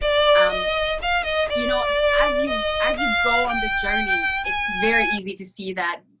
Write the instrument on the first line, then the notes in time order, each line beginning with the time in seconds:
violin
0.01 D5
0.49 D#5
1.02 F5
1.23 D#5
1.49 D5
2.46 D#5
2.97 F5
3.48 G5
4.44 G#5